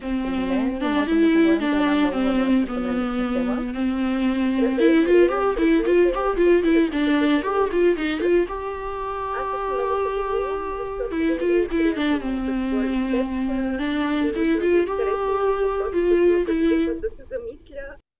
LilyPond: \new Staff \with { instrumentName = "viola" } { \time 4/4 \tempo 4 = 113 c'4. d'8 e'4 d'4 | c'4 b2 c'4~ | c'4 e'8 f'8 g'8 e'8 f'8 g'8 | f'8 e'8 d'4 g'8 f'8 dis'8 f'8 |
g'1~ | g'4 e'8 f'8 e'8 d'8 c'4~ | c'2 d'4 e'8 f'8 | g'2 f'4 e'4 | }